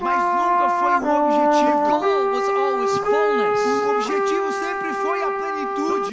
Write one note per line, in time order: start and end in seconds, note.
0.00 1.02 F4
1.02 2.01 D4
2.01 3.03 G4
3.05 4.06 G#4
4.08 6.10 G4